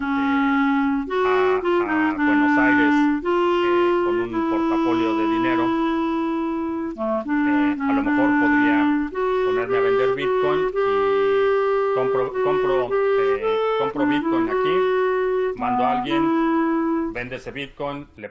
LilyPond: \new Staff \with { instrumentName = "clarinet" } { \time 4/4 \tempo 4 = 112 cis'2 fis'4 f'8 dis'8 | d'2 f'2 | e'1~ | e'4 a8 d'4 cis'8 d'4~ |
d'4 fis'4 g'4 fis'4 | g'2. fis'4 | g'4 a'4 d'8 e'8 fis'4~ | fis'4 b4 e'2 | }